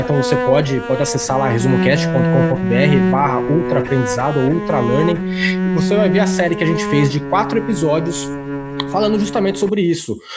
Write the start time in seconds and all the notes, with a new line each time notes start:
0.00 B3
0.63 A#3
1.29 G#3
1.59 F#3
1.93 E3
2.55 F#3
3.21 B2
3.87 B3
4.20 A#3
4.51 G#3
5.17 F#3
6.45 G#3
7.09 C#3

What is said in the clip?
Então você pode, pode acessar lá resumocast.com.br barra ultra aprendizado ou ultra learning. E você vai ver a série que a gente fez de quatro episódios falando justamente sobre isso,